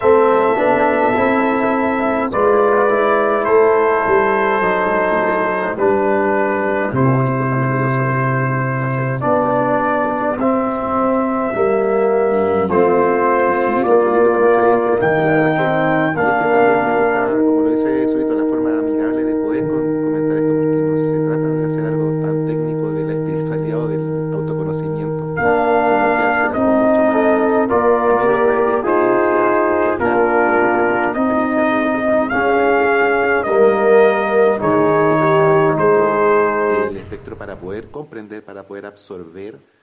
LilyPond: <<
  \new Staff \with { instrumentName = "trumpet" } { \time 4/4 \tempo 4 = 52 e''2 d''4 c''4~ | c''4 b'4 c''2 | d''4 e''2 c''4 | d''4 g''4 f''4 g''4~ |
g''1~ | g''2 f''4 dis''4 | d''4 c''4 ais'4 dis''4 | f''4 dis''4 cis''4 c''4 | }
  \new Staff \with { instrumentName = "horn" } { \time 4/4 a'2 b'4 a'4~ | a'4 g'2.~ | g'2. f'4~ | f'4 dis'4 ais'2~ |
ais'1~ | ais'2.~ ais'8 a'8 | ais'4 dis'4 f'4 dis'4 | gis'4 ais'4 gis'8 g'8 gis'4 | }
  \new Staff \with { instrumentName = "trombone" } { \time 4/4 c'8 d'8 e'4 f'8 e'4. | dis'4 d'4 e'2 | d'4 c'4 ais4 c'4 | ais4. c'8 d'4 dis'4~ |
dis'1~ | dis'2 d'4 dis'4 | f'8 g'8 gis'4 d'4 dis'4 | cis'4 ais4 dis'2 | }
  \new Staff \with { instrumentName = "tuba" } { \time 4/4 a8 b8 c'4 gis4 a8 g8 | fis4 g4 c2 | b4 c'4 g4 a4 | ais4 dis4 ais4 dis'4~ |
dis'4 dis2.~ | dis2 ais4 c'4 | ais4 f'4 ais4 c'4 | cis'4 g4 dis4 gis4 | }
>>